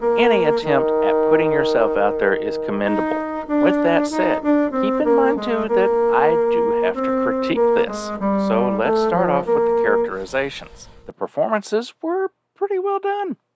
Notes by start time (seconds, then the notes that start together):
0.00 A#3
0.62 D#3
2.83 D#4
3.47 D4
4.10 D#4
4.42 D4
4.71 C4
5.03 A#3
5.35 G#3
5.68 A#3
6.94 C4
7.54 A#3
7.87 G#3
8.19 G3
8.81 A3
9.12 F3
9.45 A#3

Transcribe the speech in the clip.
Any attempt at putting yourself out there is commendable. With that said, keep in mind too that I do have to critique this. So let's start off with the characterizations. The performances were pretty well done.